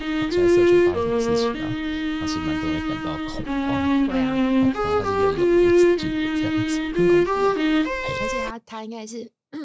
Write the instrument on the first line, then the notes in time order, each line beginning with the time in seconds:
viola
0.00 D#4
0.31 F4
0.93 A#3
1.54 D#4
3.45 C#4
4.10 C4
4.74 G#4
5.03 G4
5.37 F4
5.97 D#4
6.95 F4
7.25 G4
7.56 D#4
7.85 C5